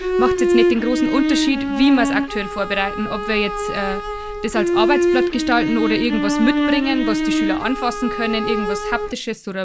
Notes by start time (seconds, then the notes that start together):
0.00 F#4
0.36 F4
0.79 D#4
1.51 C#4
2.28 G#4
4.54 F4
5.32 D#4
6.09 D4
6.83 D#4
7.59 G#4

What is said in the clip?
macht es jetzt nicht den großen Unterschied, wie wir es aktuell vorbereiten. Ob wir jetzt äh, das als Arbeitsblatt gestalten oder irgendwas mitbringen, was die Schüler anfassen können, irgendwas Haptisches oder